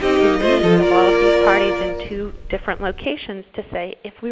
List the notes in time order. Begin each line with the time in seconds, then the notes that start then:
0.00 C4 D#4 G4 D#5
0.19 A#3
0.40 A3 F4 C5
0.62 F3 A4
0.80 A#3 A#4 D5